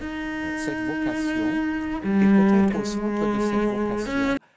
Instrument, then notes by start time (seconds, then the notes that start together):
cello
0.00 D#4
2.04 G3
2.72 G#3
4.05 C#4